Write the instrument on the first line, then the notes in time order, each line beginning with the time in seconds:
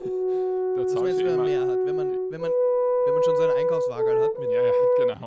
horn
0.00 F#4
2.38 B4
3.95 A4
4.35 B4